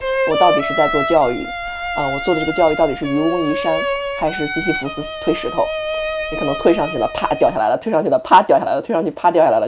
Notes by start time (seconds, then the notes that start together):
0.01 C5
0.30 D5
0.59 E5
1.20 F5
3.02 C#5
4.26 F#5
4.84 D#5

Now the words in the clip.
我到底是在做教育啊、我做的这个教育到底是愚公移山，还是西西弗斯推石头？你可能推上去了，啪掉下来了；推上去了，啪掉下来了；推上去，啪掉下来了。